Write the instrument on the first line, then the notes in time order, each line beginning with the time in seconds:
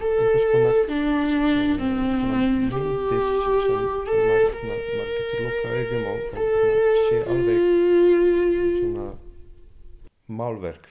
viola
0.00 A4
0.88 D4
1.79 C4
2.71 G4
4.07 A4
4.52 A#4
6.36 A4
7.26 F4